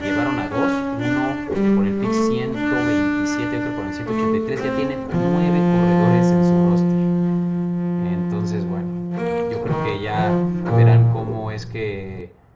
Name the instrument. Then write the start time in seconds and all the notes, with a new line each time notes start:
double bass
0.00 D4
0.51 C#4
0.99 D4
1.53 G3
2.04 A3
2.54 D4
4.06 A3
4.59 C4
5.12 F3
9.17 A#3
9.68 D#3
10.16 F3
10.68 A#2